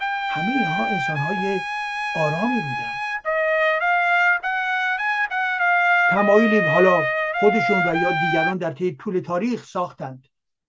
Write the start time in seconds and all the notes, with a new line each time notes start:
0.00 G5
1.14 G#5
3.24 D#5
3.80 F5
4.42 F#5
4.98 G#5
5.30 F#5
5.59 F5
6.16 D#5
7.33 F5
7.93 G5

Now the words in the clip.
همه اینها انسان های آرامی بودن تمایلی حالا خودشون و یا دیگران در طی طول تاریخ ساختند.